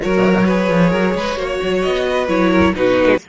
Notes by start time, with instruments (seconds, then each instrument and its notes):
0.00 cello F#3, viola F#4, violin A#4 C#5
0.45 viola G#4, violin B4
0.69 cello F3
0.90 cello F#3, violin A#4
1.15 cello G#3, violin B4
1.35 cello A#3, viola F#4, violin C#5
1.62 cello F#3
1.82 cello B3, violin D#5
2.10 violin B4
2.28 cello F#3, viola E4, violin C#5
2.50 violin A#4
2.75 cello B2, viola D#4, violin F#4 B4